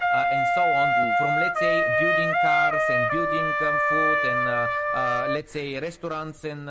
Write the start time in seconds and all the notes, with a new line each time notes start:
0.00 F5
1.55 D#5
2.32 F5
2.71 D#5
3.09 D5